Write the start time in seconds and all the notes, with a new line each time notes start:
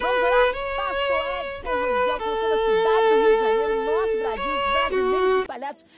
0.00 B4
0.53 C#5
1.65 B4
2.18 A4
4.37 C#5
4.90 F#4